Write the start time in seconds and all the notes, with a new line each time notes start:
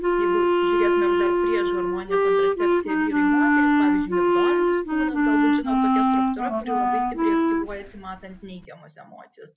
0.00 F4
2.08 G4
2.56 F4
2.84 D#4
3.09 D4
4.08 F4
4.84 D#4
5.11 D4
5.62 C4
6.35 B3
6.48 A3
6.64 B3
7.14 E4